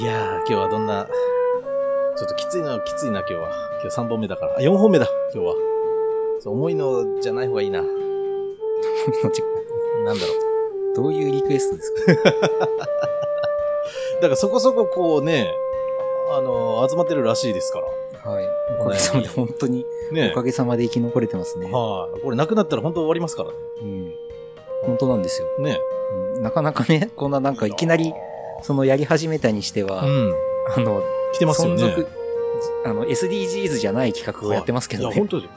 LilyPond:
\new Staff \with { instrumentName = "horn" } { \time 4/4 \tempo 4 = 56 a'4 b'8 cis''8 d''2 | cis''4 a'4 g'2 | a'4 ais'8 a'8 g'4 a'4 | d''4 c''2.~ |
c''4 d''4 ais'2~ | ais'2. c''4~ | c''4 ais'2. | c''2 ais'2 | }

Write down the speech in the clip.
いやー、今日はどんな、ちょっときついのはきついな、今日は。今日3本目だから。あ、4本目だ、今日は。そう重いのじゃない方がいいな。なんだろう。どういうリクエストですか？だからそこそここうね、ああの、集まってるらしいですから。はい。おかげさまで本当に、ねおかげさまで生き残れてますね。はい、これなくなったら本当終わりますからね。うん。本当なんですよ。ねうんなかなかね、こんななんかいきなり、そのやり始めたにしては、うん。あの、来てますよね。存続、あの、SDGs じゃない企画をやってますけどいや、ね。本当に。